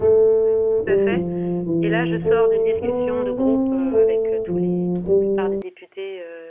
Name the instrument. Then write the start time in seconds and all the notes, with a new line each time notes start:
tuba
0.00 A3
0.87 G3
1.11 F3
1.65 E3
2.24 A3
2.81 B3
3.37 C4
3.91 A3
4.47 F3
5.07 G3